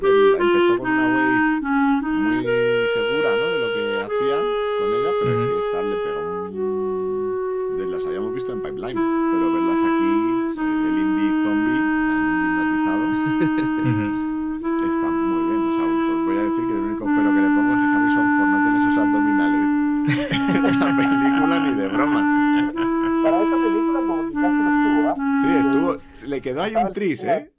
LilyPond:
\new Staff \with { instrumentName = "clarinet" } { \time 4/4 \tempo 4 = 74 g'8 f'8 dis'4 cis'8 dis'8 ais'4~ | ais'4 gis'2. | fis'2. e'4~ | e'4 dis'2.~ |
dis'2 e'2~ | e'4 d'2.~ | d'4 cis'2 d'4 | e'2 d'4 cis'4 | }